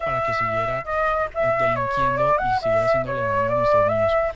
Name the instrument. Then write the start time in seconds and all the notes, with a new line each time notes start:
flute
0.00 E5
0.84 D#5
1.34 E5
1.75 C#5
2.17 D5
2.38 F#5
2.61 E5
3.06 C#5
3.48 D5
3.88 E5